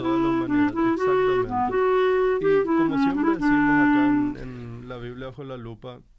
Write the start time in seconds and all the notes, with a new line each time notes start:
0.00 E4
0.46 D4
0.72 E4
0.96 F#4
1.46 B3
1.69 F#4
2.40 G4
2.65 E4
2.88 C#4
3.14 D4
3.22 E4
3.38 D4